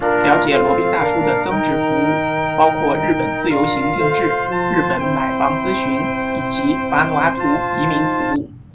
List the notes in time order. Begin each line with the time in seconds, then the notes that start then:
0.00 A#3 D4 F4 A#4
0.50 A3 C4 F5
0.99 A#3 D4 A#4
1.49 D#3 D#4 G5
2.99 D#4
3.49 D4 F4 F5
3.96 A3 C5
4.47 F3 A5
4.99 C4 E4 G5
7.36 F4 A5
7.87 D#4